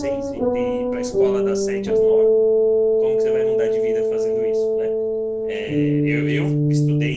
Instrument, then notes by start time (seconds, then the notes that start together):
tuba
0.00 C#4
0.39 B3
1.12 G3
1.86 A3
5.68 D3